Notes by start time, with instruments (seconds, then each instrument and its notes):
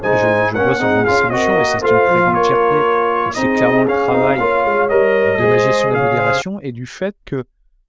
0.00 tuba G#3, trombone D#4, horn C5, trumpet G#5
0.53 tuba A#3, trombone C#4, horn C#5, trumpet F#5
0.78 tuba C4, trombone D#4, horn G#4
1.05 tuba C#4, trombone F4, trumpet F5
1.29 tuba C4, trombone F#4, horn A#4, trumpet D#5
1.55 tuba A#3
1.79 tuba A3, trombone F4, horn C5, trumpet F5
2.07 tuba F3
2.31 tuba A#3, horn A#4, trumpet C#5
3.34 tuba C4, trombone D#4, horn G#4, trumpet D#5
3.85 tuba C#4, trombone C#4, trumpet F5
4.10 tuba C4, trombone D#4
4.37 tuba A#3, trombone F4, horn C#5
4.65 tuba G#3
4.89 tuba G3, trombone A#4, trumpet D#5
5.39 tuba G#3, trombone G#4, horn C5
5.92 tuba C#3, horn C#5, trumpet F5
6.17 horn C5